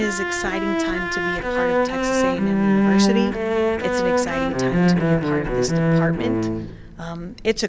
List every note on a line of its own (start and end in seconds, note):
0.00 0.47 F4
0.49 0.93 E4
0.93 1.40 F4
1.42 1.89 B3
1.89 2.36 C4
2.37 3.32 G3
3.32 3.80 A3
3.80 4.28 B3
4.29 4.52 C4
4.52 4.72 C3
4.72 4.96 F3
4.99 5.21 E3
5.21 5.45 D3
5.47 5.67 B2
5.67 6.15 E3
6.16 6.63 A2